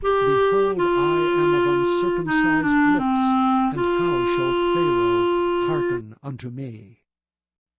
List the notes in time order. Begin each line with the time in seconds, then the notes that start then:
0.02 G4
0.75 F4
2.25 D#4
2.62 D4
2.98 C4
3.74 F4